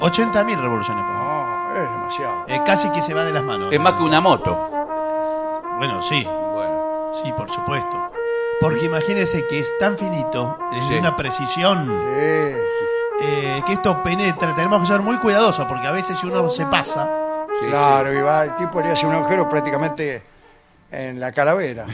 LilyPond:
\new Staff \with { instrumentName = "trombone" } { \time 4/4 \tempo 4 = 96 f'1 | d'4 g'4 f'4 dis'8 d'16 dis'16~ | dis'4 f'4 dis'2 | f'4 ais'2. |
dis'4 f'4 fis'4 gis'4 | ais'4 gis'8 fis'16 f'16 fis'4 f'4 | fis'2 b8 cis'8 dis'4 | gis'4 fis'8 e'8 d'2 | }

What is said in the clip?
80.000 revoluciones por minuto. No, es demasiado. Eh, casi que se va de las manos. Es más que una moto. Bueno, sí, Bueno. sí, por supuesto. Porque imagínese que es tan finito, es de Sí. una precisión, Sí. eh, que esto penetra. Tenemos que ser muy cuidadosos, porque a veces si uno se pasa, Sí, claro, y va, el tipo le hace un agujero prácticamente en la calavera.